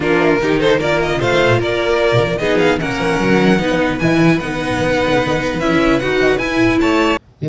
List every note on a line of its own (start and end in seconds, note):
0.00 0.40 A#3
0.00 0.40 D4
0.00 0.39 F4
0.00 0.59 A#4
0.41 0.79 D#3
0.41 0.80 D#4
0.41 0.60 G4
0.59 0.78 A4
0.59 0.79 C5
0.78 1.19 A#3
0.78 2.40 F4
0.78 1.18 A#4
0.78 1.00 D5
1.02 1.21 D#5
1.19 1.59 A3
1.19 1.59 C5
1.19 1.61 F5
1.59 2.39 A#3
1.59 2.39 A#4
1.59 2.38 D5
2.38 2.79 B3
2.38 2.79 D#4
2.38 2.79 G#4
2.38 2.58 D#5
2.59 2.79 F5
2.79 3.19 A#3
2.79 3.58 C#4
2.79 3.60 A#4
2.79 3.99 F#5
3.19 3.59 F#3
3.58 3.99 B3
3.58 3.98 D#4
3.58 6.80 B4
3.99 4.40 E3
3.99 4.41 E4
3.99 4.39 G#5
4.40 5.60 B3
4.40 5.61 D#4
4.40 5.60 F#5
5.60 6.00 C#4
5.60 6.01 E4
5.60 5.99 E5
5.99 6.38 D#4
5.99 6.38 F#4
5.99 6.38 F#5
6.38 6.78 E4
6.38 7.17 E4
6.38 6.78 G#5
6.80 7.17 A3
6.80 7.17 C#5
6.80 7.17 A5